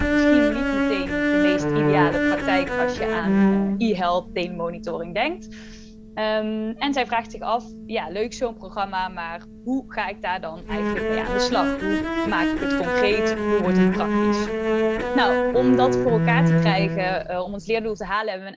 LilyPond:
\new Staff \with { instrumentName = "cello" } { \time 4/4 \tempo 4 = 112 d'4 cis'4 d'4 d4 | d'8 cis'8 b8 a8 g4 a4~ | a1~ | a1~ |
a1 | gis8 a8 b8 cis'8 dis'8 e'8 dis'8 cis'8 | b8 a8 gis8 fis8 gis4 a4 | b4 b,4 e2 | }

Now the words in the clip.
Misschien niet meteen de meest ideale praktijk als je aan uh, e-health, telemonitoring denkt. Um, en zij vraagt zich af, ja, leuk zo'n programma, maar hoe ga ik daar dan eigenlijk mee aan de slag? Hoe maak ik het concreet? Hoe wordt het praktisch? Nou, om dat voor elkaar te krijgen, uh, om ons leerdoel te halen, hebben we